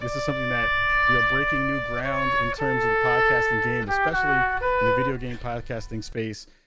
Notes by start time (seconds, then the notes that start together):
0.00 D5
2.03 C#5
2.58 A4
3.87 G4
4.11 F#4
4.61 B4